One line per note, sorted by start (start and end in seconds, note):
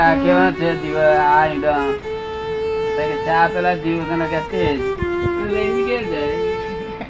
0.03 0.53 C#4
0.53 1.74 F#4
1.74 1.99 G#4
2.02 3.99 A4
3.99 4.49 A#4
4.51 4.76 A4
4.76 4.98 G4
4.98 5.48 F4
5.49 5.99 G4
6.02 7.01 A4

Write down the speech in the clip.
આ કેવા છે દિવસ આ કે ચા પેલા જીવ વગરના કે તે જ. લઈને કે જાય.